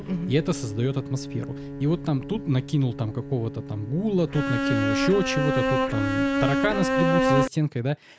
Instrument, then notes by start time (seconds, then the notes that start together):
cello
0.00 C#3
4.34 C#4
5.11 C4
5.90 C#4
6.71 C4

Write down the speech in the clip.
Угу. И это создает атмосферу. И вот там тут накинул там какого-то там гула, тут накинул еще чего-то, тут там тараканы скребутся за стенкой, да.